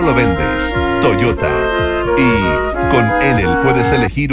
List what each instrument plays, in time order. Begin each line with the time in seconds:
0.00 bassoon A#3, clarinet C#4, oboe A#4, flute F5
0.34 bassoon C4, clarinet D#4
0.69 bassoon C#4, clarinet F4
1.36 bassoon A3, clarinet F#4, oboe C5, flute D#5
1.70 clarinet F4
2.04 bassoon A#3, oboe A#4, flute C#5
2.37 bassoon G#3, clarinet F#4, flute D#5
2.72 bassoon C#4, clarinet F4, oboe G#4, flute F5
3.05 bassoon B3, clarinet D#4
3.39 bassoon A#3, clarinet C#4, oboe F#4, flute F#5
3.76 oboe G#4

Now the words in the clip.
lo vendes. Toyota. Y con Enel puedes elegir